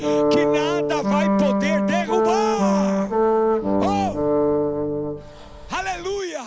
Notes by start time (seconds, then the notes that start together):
0.00 D3
1.02 G3
2.06 A3
2.57 G3
3.09 A3
3.61 G2
4.12 D3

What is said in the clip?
que nada vai poder derrubar. Oh! Aleluia!